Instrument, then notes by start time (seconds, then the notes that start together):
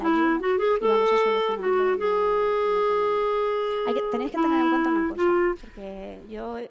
clarinet
0.00 E4
0.40 F#4
0.58 G#4
0.80 A4
1.59 F#4
1.97 G#4
4.33 E4
5.15 F4